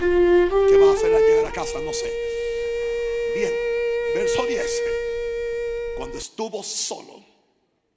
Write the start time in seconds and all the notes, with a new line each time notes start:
0.00 F4
0.50 G4
0.96 A4
1.49 A#4